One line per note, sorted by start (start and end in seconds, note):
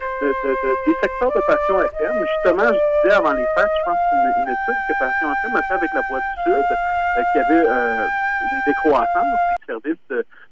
0.00 1.27 C5
1.27 1.91 D5
1.92 2.56 D#5
2.57 3.21 D5
3.21 3.83 D#5
3.83 4.45 F5
4.45 6.36 G5
6.36 7.63 F5
7.63 8.90 G5
8.95 9.57 F5